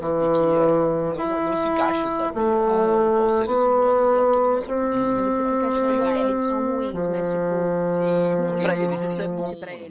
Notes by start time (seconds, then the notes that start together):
0.00 E3
1.17 E4
2.34 A3
3.46 B3
4.67 C4
6.93 F3